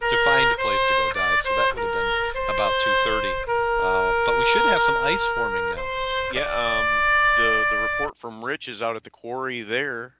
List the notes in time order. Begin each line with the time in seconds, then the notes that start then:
0.01 A#4
0.57 C5
1.14 D5
1.44 C5
1.76 A#4
2.34 C5
3.47 A#4
5.76 C5
6.34 D5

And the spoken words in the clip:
to find a place to go dive. So that would have been about two thirty. Uh, but we should have some ice forming now. Yeah. Um. The the report from Rich is out at the quarry there.